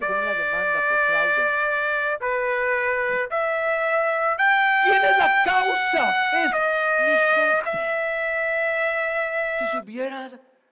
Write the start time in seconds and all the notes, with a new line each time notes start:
0.01 D5
2.21 B4
3.30 E5
4.37 G5
5.46 F#5
6.53 D#5
7.65 E5